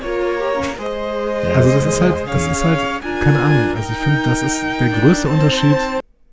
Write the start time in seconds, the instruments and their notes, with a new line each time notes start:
0.00 cello A#3, viola F4, violin A#4 C#5
0.38 viola G4
0.54 viola C#4
0.77 cello G#3, viola G#4, violin C5 D#5
2.26 cello C#4, violin C#5 F5
3.01 cello D4, viola F4, violin A#4 G#5
3.75 cello D#4, viola D#4, violin G5
4.90 cello D4
5.25 cello C4, violin C5 A5